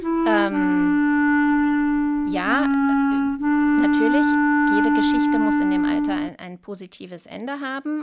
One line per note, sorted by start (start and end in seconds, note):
0.00 0.48 E4
0.50 2.43 D4
2.43 3.38 C#4
3.38 6.29 D4